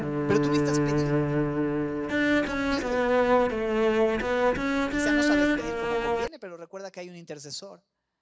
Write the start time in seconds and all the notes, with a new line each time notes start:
0.00 D3
2.09 D4
2.46 C#4
2.81 B3
3.50 A3
4.21 B3
4.56 C#4
4.91 D4
5.58 A#3